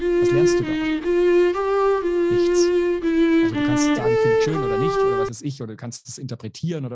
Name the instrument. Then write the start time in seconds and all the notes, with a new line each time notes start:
viola
0.00 F4
0.62 D#4
1.04 F4
1.54 G4
2.01 F4
3.02 E4
3.53 D4
4.00 A4
4.53 G4